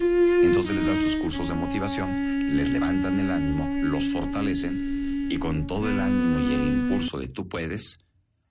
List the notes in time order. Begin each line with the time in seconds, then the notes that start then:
0.00 F4
0.65 D#4
1.32 C#4
5.81 B3